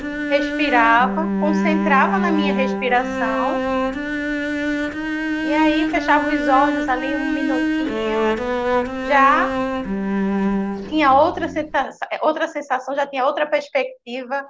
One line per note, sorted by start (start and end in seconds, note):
0.00 0.98 D4
0.99 2.95 G3
2.95 3.93 C4
3.93 4.92 D4
4.92 5.91 D#4
5.91 6.88 D4
6.88 7.86 D#4
7.88 8.37 A3
8.37 8.86 B3
8.86 9.84 C4
9.85 10.83 G3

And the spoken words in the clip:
respirava, concentrava na minha respiração, e aí fechava os olhos ali um minutinho, já tinha outra uhum. sensação, outra sensação, já tinha outra perspectiva.